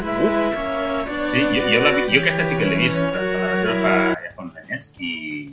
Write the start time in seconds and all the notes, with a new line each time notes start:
0.00 G#3 E4 B4 E5
0.54 A#3 C#4 C#5
1.06 B3 D4 D5
1.59 F#4 B4
2.07 E3 G4 C#5
2.63 C#4
3.13 F#3 F#4 A#4
3.66 E4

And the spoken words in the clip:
Uf, Sí, jo, jo, la, jo aquesta sí que l'he vist, la, la vaig veure fa, ja fa uns anyets, i...